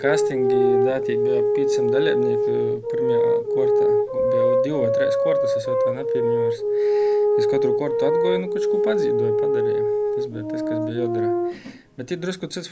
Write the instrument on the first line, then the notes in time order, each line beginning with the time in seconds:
horn
0.00 G#4
0.30 G4
0.95 G#4
2.83 A#4
3.44 G#4
4.07 C5
4.70 C#5
5.64 C5
5.95 A#4
6.57 G#4
7.82 A#4
8.42 G#4
10.31 D#4
10.93 F4